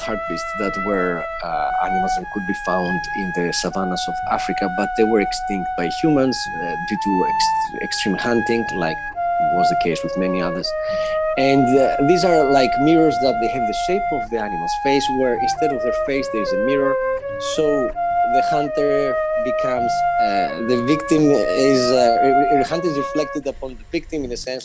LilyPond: \new Staff \with { instrumentName = "flute" } { \time 4/4 \tempo 4 = 82 e''2 fis''4 gis''4~ | gis''4 fis''2.~ | fis''8 gis''4 a''4 gis''4.~ | gis''8 f''4 cis''4 dis''4 f''8~ |
f''2.~ f''8 gis''8~ | gis''4 g''16 f''16 dis''8 cis''8 c''4 cis''8 | dis''8 f''4 dis''4. f''4 | cis''4 dis''4 f''4 cis''4 | }